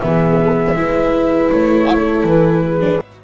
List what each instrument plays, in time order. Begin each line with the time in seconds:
0.00 double bass E3, viola B3, horn G#4, flute E5
0.75 double bass G#3, viola E4, horn B4
1.51 double bass A3, flute C#5
1.89 horn A4
2.23 double bass E3, flute B4
2.65 horn G#4
2.80 viola D4